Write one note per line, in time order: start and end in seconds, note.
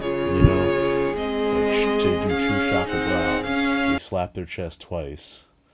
0.00 1.14 C#3
0.00 1.15 F4
0.00 3.98 G#4
0.00 1.15 C#5
1.14 2.28 G#3
1.14 2.28 C4
1.14 2.28 D#5
2.28 2.85 C#4
2.28 2.87 C#4
2.28 2.85 F5
2.85 3.44 C4
2.85 3.42 D#4
2.85 3.42 F#5
3.42 3.98 C#4
3.42 3.98 F5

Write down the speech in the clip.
you know, like sh- they do two shaka bras. They slap their chest twice,